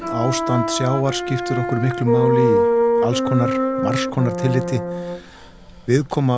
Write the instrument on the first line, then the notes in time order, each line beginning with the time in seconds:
bassoon
0.00 E4
1.03 F4
2.05 A#3
3.08 C4
4.16 F3